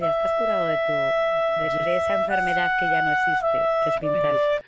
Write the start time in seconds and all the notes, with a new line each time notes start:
0.00 E5
2.29 F#5
3.41 E5
4.01 D5